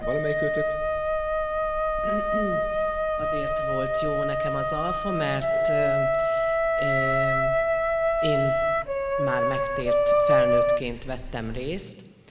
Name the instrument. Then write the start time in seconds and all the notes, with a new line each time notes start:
flute
0.00 D#5
5.40 E5
8.85 C#5
9.84 D5